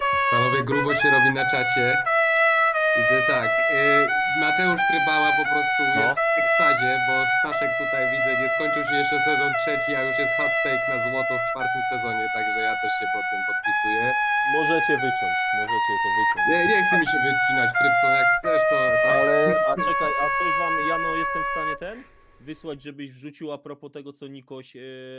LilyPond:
\new Staff \with { instrumentName = "trumpet" } { \time 4/4 \tempo 4 = 88 cis''4 b'16 e''16 gis''8 fis''4 e''4 | dis''4 e''4 fis''4 g''4 | fis''4 e''4 fis''4 e''4~ | e''4 fis''4 e''2~ |
e''4 fis''2. | gis''2 fis''4 ais''4 | gis''4 fis''4 f''4 dis''4~ | dis''4 cis''2. | }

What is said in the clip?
Panowie, grubo się robi na czacie. Widzę tak. y, Mateusz Trybała po prostu No. jest w ekstazie, bo Staszek tutaj widzę, nie skończył się jeszcze sezon trzeci, a już jest hot take na złoto w czwartym sezonie, także ja też się po tym podpisuję. Możecie wyciąć, możecie to wyciąć. Nie, nie chce mi się wycinać, Trypson, jak chcesz, to... to... Ale, a czekaj, a coś wam, Jano, jestem w stanie ten wysłać, żebyś wrzucił a propos tego, co Nikoś e,